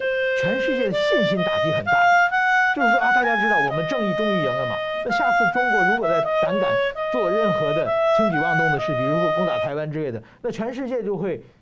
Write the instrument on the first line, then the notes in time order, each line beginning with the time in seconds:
clarinet
0.00 C5
0.91 D5
1.36 D#5
1.85 F5
2.30 F#5
2.78 F5
3.00 F#5
3.23 G#5
3.69 D#5
5.08 F5
5.53 F#5
6.01 E5
6.24 D#5
6.46 C#5
6.94 D#5
7.85 E5
8.31 F#5
8.77 D#5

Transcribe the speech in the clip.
全世界的信心打击很大嘛。就是说啊，大家知道我们正义终于赢了嘛？那下次中国如果再胆敢做任何的轻举妄动的事，比如说攻打台湾之类的，那全世界就会